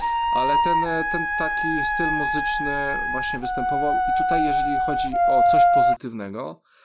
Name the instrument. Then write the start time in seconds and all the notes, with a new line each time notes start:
flute
0.00 A#5
0.85 G#5
3.40 F#5
5.10 F5